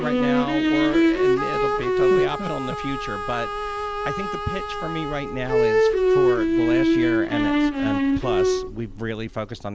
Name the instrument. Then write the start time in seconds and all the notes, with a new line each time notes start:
viola
0.00 B3
0.47 D#4
0.92 E4
1.14 F#4
1.36 G#4
1.82 F#4
2.28 G#4
5.49 A4
5.93 F#4
6.37 E4
7.30 D4
7.72 C#4
8.23 F#4